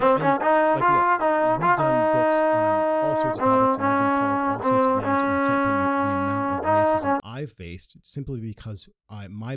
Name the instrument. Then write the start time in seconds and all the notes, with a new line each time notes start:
trombone
0.00 C4
0.20 C#4
0.41 D#4
0.80 F4
1.20 D#4
1.61 F4
1.78 D#4
3.39 C4
3.78 C#4
4.62 C4
5.02 C#4
6.63 D#4
7.02 C#4